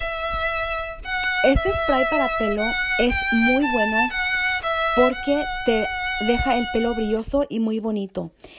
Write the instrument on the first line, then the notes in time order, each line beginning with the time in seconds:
violin
0.00 E5
1.04 F#5
1.55 E5
2.57 F#5
3.08 G5
3.62 A5
4.10 F#5
4.62 E5
5.12 F#5